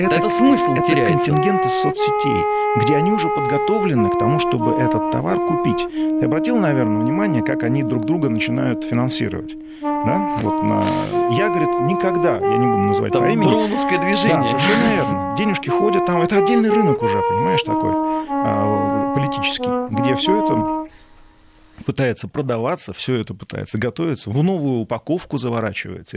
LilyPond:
\new Staff \with { instrumentName = "saxophone" } { \time 4/4 \tempo 4 = 92 f'2 fis'4 gis'4~ | gis'2 f'4 dis'4 | f'4 dis'2.~ | dis'2. d'4 |
dis'4 f'2 g'4 | f'8 dis'8 cis'2. | f'4 g'8 gis'8 ais'4 dis'4 | cis'2 b8 cis'8 dis'4 | }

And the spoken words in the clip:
Это, это смысл это теряется. контингент из соцсетей, где они уже подготовлены к тому, чтобы этот товар купить. Ты обратил, наверное, внимание, как они друг друга начинают финансировать? Да? Вот на... Я, говорит, никогда, я не буду называть там по имени. Броуновское движение. Да, совершенно верно. Денежки ходят там. Это отдельный рынок уже, понимаешь, такой а, политический, где все это пытается продаваться, все это пытается готовиться, в новую упаковку заворачивается.